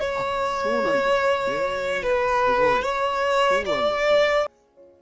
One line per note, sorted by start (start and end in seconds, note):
0.00 2.03 C#5
2.03 2.82 B4
2.82 3.63 C#5
3.65 4.46 D5